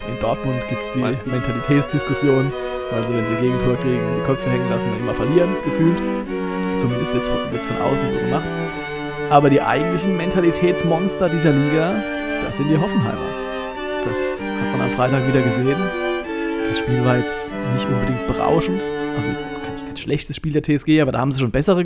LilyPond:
<<
  \new Staff \with { instrumentName = "violin" } { \time 4/4 \tempo 4 = 96 dis''2 e''4 fis''4 | dis''4 e''8 dis''8 cis''2 | b'2 ais'4 d''4 | e''4 fis''2 e''4 |
d''2 fis''4 g''4 | ais''4 a''2 g''4 | fis''4 g''4 a''8 g''8 fis''4 | e''2 fis''2 | }
  \new Staff \with { instrumentName = "violin" } { \time 4/4 c''2 cis''2 | b'2. ais'4 | fis'4 e'4 fis'2 | a'4. g'8 a'2~ |
a'2 d''2~ | d''4 dis''4 d''8 c''8 ais'4 | c''4 d''4 a'2 | b'4 a'2. | }
  \new Staff \with { instrumentName = "viola" } { \time 4/4 gis'2. fis'4~ | fis'4 e'8 fis'8 gis'4 fis'4 | d'4 cis'8 b8 cis'4 b4 | cis'4 d'2~ d'8 cis'8 |
fis'2 a'4 d'4 | g'2 fis'4 d'4 | c'4 g'8 f'8 e'4 d'4~ | d'4 cis'4 d'4 cis'4 | }
  \new Staff \with { instrumentName = "cello" } { \time 4/4 gis2 cis'8 b8 ais4 | b8 ais8 gis8 fis8 e4 fis4 | b8 a8 g4 fis4 b4 | a8 g8 fis8 e8 d4 a4 |
d2 d'8 c'8 ais8 a8 | g4 c'4 d'4 g4 | a4 b4 cis'4 d'4 | g4 a4 d2 | }
>>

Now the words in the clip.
In Dortmund gibt es die Meistens. Mentalitätsdiskussion, weil sie, wenn sie ein Gegentor kriegen, die Köpfe hängen lassen und immer verlieren, gefühlt. Zumindest wird es von außen so gemacht. Aber die eigentlichen Mentalitätsmonster dieser Liga, das sind die Hoffenheimer. Das hat man am Freitag wieder gesehen. Das Spiel war jetzt nicht unbedingt berauschend. Also jetzt auch kein, kein schlechtes Spiel der TSG, aber da haben sie schon bessere